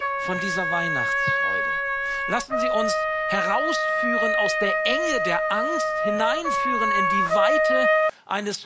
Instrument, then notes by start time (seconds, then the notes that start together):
trumpet
0.00 C#5
2.50 D#5
6.44 C#5
7.29 D#5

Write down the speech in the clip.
von dieser Weihnachtsfreude. Lassen Sie uns herausführen aus der Enge der Angst, hineinführen in die Weite eines